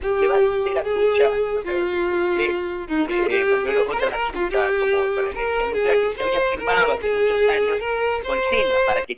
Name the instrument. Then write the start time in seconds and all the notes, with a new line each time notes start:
violin
0.02 G4
0.83 G#4
1.64 F4
2.87 D#4
3.08 F4
3.30 G4
3.67 G#4
3.92 A#4
4.00 C5
4.12 A#4
4.34 F4
4.50 G4
5.34 A#4
5.73 G#4
6.16 C5
6.58 A#4
7.01 G#4
7.80 A#4
8.24 C5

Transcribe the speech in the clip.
se va a hacer a Tucha, es, eh, eh, otra Tucha como para energía nuclear que se había firmado hace muchos años con China, para que